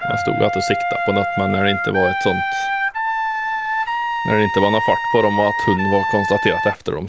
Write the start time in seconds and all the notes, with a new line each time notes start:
0.00 F5
1.93 G5
2.93 A5
3.86 A#5
5.78 A5